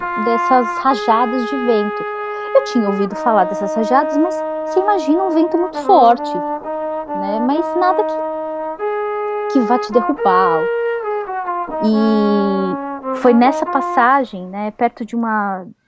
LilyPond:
\new Staff \with { instrumentName = "trombone" } { \time 4/4 \tempo 4 = 136 f'2 gis'2~ | gis'2. dis'4~ | dis'1~ | dis'4 d'16 c'8. d'4 dis'4 |
d'4 dis'2. | gis'2~ gis'8 f'8 ais'4~ | ais'4 gis'8 fis'8 f'8 dis'8 cis'4~ | cis'4. c'8 cis'8 dis'8 f'4 | }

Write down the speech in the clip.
dessas rajadas de vento. Eu tinha ouvido falar dessas rajadas, mas você imagina um vento muito forte, né? Mas nada que que vá te derrubar. E foi nessa passagem, né, perto de uma